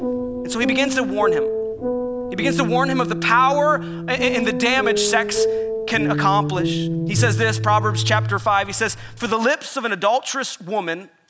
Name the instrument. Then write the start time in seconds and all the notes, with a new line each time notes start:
tuba
0.00 B3
0.61 C4
1.18 A3
1.81 B3
2.37 E3
4.17 B3
4.76 G#3
5.33 A3
5.94 D3
6.55 E3
7.14 A2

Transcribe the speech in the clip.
And so he begins to warn him. He begins to warn him of the power and the damage sex can accomplish. He says this, Proverbs chapter 5, he says, For the lips of an adulterous woman